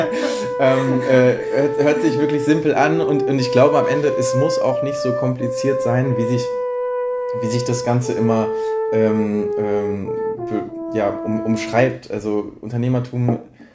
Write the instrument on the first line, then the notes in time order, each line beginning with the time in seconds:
horn
0.00 B4
1.34 A4
2.71 G4
3.36 B4
4.02 C5
4.68 D5
5.38 C5
6.02 B4
8.01 A4
9.31 G#4
10.04 A4
10.38 F4
10.67 E4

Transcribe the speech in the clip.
ähm, äh, hört, hört, sich wirklich simpel an und, und ich glaube am Ende, es muss auch nicht so kompliziert sein, wie sich, wie sich das Ganze immer ähm, ähm, ja, um, umschreibt. Also Unternehmertum